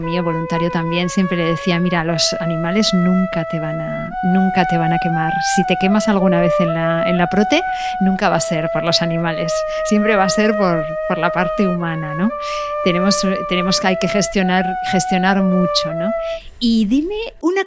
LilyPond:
\new Staff \with { instrumentName = "flute" } { \time 4/4 \tempo 4 = 117 b'2 cis''2 | e''1 | fis''2 g''4 fis''8 e''8 | d''4 e''4 fis''2 |
e''2 dis''2~ | dis''2. cis''4 | d''2. e''4 | fis''2 d''4 e''4 | }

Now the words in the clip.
mío, voluntario también, siempre le decía, mira, los animales nunca te van a, nunca te van a quemar. Si te quemas alguna vez en la, en la prote, nunca va a ser por los animales, siempre va a ser por, por la parte humana, ¿no? Tenemos, tenemos que, hay que gestionar, gestionar mucho, ¿no? Y dime una